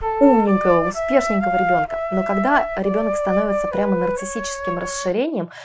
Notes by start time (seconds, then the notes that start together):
0.01 A4
0.46 D5
0.93 E5
1.40 F5
1.87 E5
2.82 D5
3.71 B4
4.16 C#5